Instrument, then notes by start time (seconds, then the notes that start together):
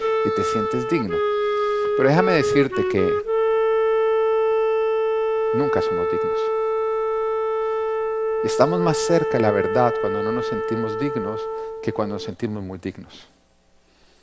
clarinet
0.00 A4
1.07 G#4
2.14 A4
2.38 G#4
2.70 F#4
2.95 G#4
3.23 A4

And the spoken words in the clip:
y te sientes digno. Pero déjame decirte que nunca somos dignos. Estamos más cerca de la verdad cuando no nos sentimos dignos que cuando nos sentimos muy dignos.